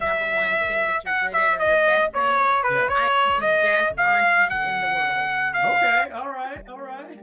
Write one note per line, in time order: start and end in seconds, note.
0.00 1.04 E5
1.05 1.31 F#5
1.33 1.58 E5
1.58 2.11 D#5
2.13 2.63 C#5
2.63 2.88 B4
2.88 3.40 C#5
3.40 3.93 D#5
3.97 4.49 F5
4.49 5.53 F#5
5.53 6.06 F5